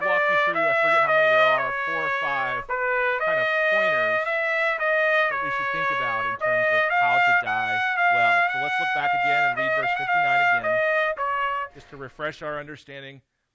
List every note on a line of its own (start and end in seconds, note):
0.00 0.53 D5
0.54 1.07 E5
1.07 1.57 D#5
1.57 2.64 C#5
2.68 3.19 B4
3.19 4.25 D#5
4.25 4.78 E5
4.78 5.30 D#5
5.30 6.37 C#5
6.40 6.90 D#5
6.90 7.43 F5
7.45 7.96 F#5
7.96 8.48 F5
8.48 9.01 F#5
9.01 9.54 F5
9.56 9.82 D#5
9.82 9.95 F5
9.95 10.07 F#5
10.07 10.60 F5
10.62 11.15 D#5
11.17 11.70 C#5